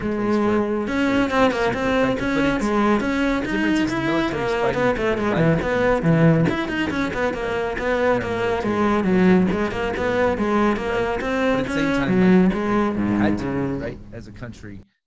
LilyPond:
\new Staff \with { instrumentName = "cello" } { \time 4/4 \tempo 4 = 139 gis2 cis'4 c'8 ais8 | c'4 cis'4 gis4 cis'4 | dis'4 e'4 ais4 b8 a8 | gis8 e8 b4 e4 e'8 dis'8 |
cis'8 b8 ais4 b4 ais4 | gis4 fis4 gis8 ais8 b4 | gis4 ais4 c'4 cis'4 | fis4 gis4 gis,4 cis4 | }